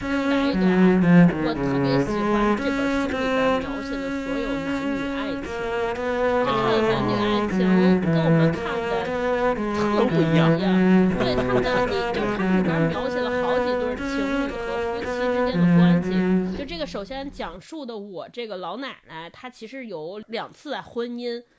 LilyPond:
\new Staff \with { instrumentName = "cello" } { \time 4/4 \tempo 4 = 116 cis'4 fis4 f8 dis8 cis4 | gis4 cis'4 c'4 cis'4~ | cis'2~ cis'8 ais4 b8~ | b8 a4 gis4 fis4 e8~ |
e8 ais4 b4 gis4 e8~ | e8 fis4 b,4 b8 ais8 gis8 | fis8 e8 b2 cis'4 | ais4 b4 f4 fis4 | }